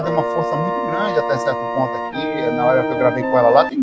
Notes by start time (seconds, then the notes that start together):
0.00 A#3 F4 D5 A#5
2.12 D#3 D#4 A#4 G5
2.64 D#4
2.94 D4
3.18 C4 C5 A5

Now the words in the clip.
deu uma força muito grande até certo ponto aqui. Na hora que eu gravei com ela lá, tem